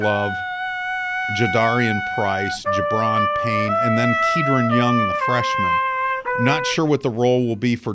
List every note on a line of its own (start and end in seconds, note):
0.00 2.59 F#5
2.64 3.68 D5
3.68 4.70 E5
4.70 5.20 D5
5.20 6.24 C5
6.25 6.77 B4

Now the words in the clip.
Love, Jadarian Price, Gi'Bran Payne, and then Kedren Young, the freshman. I'm not sure what the role will be for